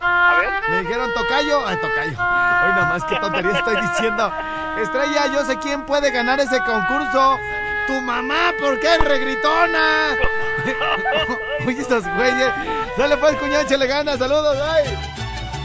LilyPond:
\new Staff \with { instrumentName = "oboe" } { \time 4/4 \tempo 4 = 140 f'4 g'8 a'8 ais'2 | a'4 f'2 dis'4 | f'2 dis'2~ | dis'2 gis'4 fis'4~ |
fis'4 gis'2 a'4~ | a'1~ | a'1 | g'4. a'8 b'4 c''4 | }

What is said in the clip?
A ver. Me dijeron tocayo. Ay, tocayo. Hoy nomás, qué tontería estoy diciendo. Estrella, yo sé quién puede ganar ese concurso. Tu mamá, ¿por qué regritona? Oye, estos güeyes. Sale pues, cuñado, échale ganas. Saludos, ay.